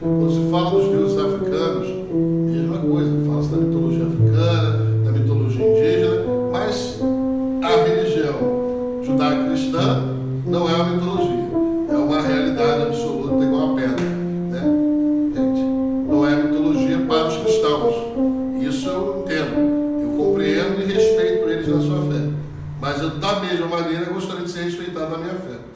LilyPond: \new Staff \with { instrumentName = "tuba" } { \time 4/4 \tempo 4 = 86 e4 g4 fis4 e4 | d4 e4 a,2 | a4 b4 c'4 a4 | b4 c'4 c4 f4 |
f'8 e'8 d'8 c'8 ais4 c'4 | f4 d'4 c'4 d'4 | c'8 ais8 a8 ais8 c'4 cis'4 | d'4 g4 a4 d4 | }